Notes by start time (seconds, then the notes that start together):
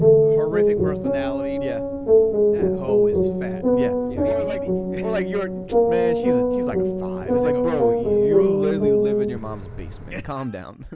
0.00 A3
0.51 G#3
0.79 F#3
1.03 C#4
2.06 A3
2.32 G#3
2.61 F#3
2.86 G#3
3.14 F#3
3.63 B3
4.17 C#4
4.66 F#3
5.72 A#3
6.23 B3
6.73 F#3
7.28 B3
7.78 A#3
8.04 G#3
8.30 G3
8.79 G#3